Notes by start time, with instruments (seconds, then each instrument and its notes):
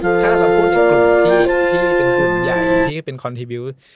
0.00 bassoon F3, viola F4, horn A4, clarinet F5
0.73 bassoon A#3, horn D5
1.28 clarinet G5
1.44 bassoon F4, horn C5, clarinet A5
2.18 bassoon F3
2.55 viola E4